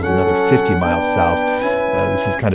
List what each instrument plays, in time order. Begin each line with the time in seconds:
0.00 tuba F#3, trombone C#4, horn A4, trumpet F#5
0.81 tuba B3, trombone D4, horn B4, trumpet G5
1.60 tuba C#4, trombone E4, trumpet G#5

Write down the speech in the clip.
is another 50 miles south. Uh, this is kind